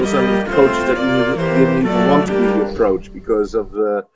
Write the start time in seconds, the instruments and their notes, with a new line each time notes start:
0.00 cello G3 A#3, trumpet G4, violin D#5
0.46 cello A3 C4, trumpet F4, violin C5
0.94 cello A#3, violin D5
1.35 cello E3, trumpet G4, violin C5
1.82 cello F#3 A3, trumpet A4, violin D5
2.27 cello G3 A#3, trumpet D4, violin G4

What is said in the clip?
a sudden coaches that didn't even, didn't even want to be approached because of uh,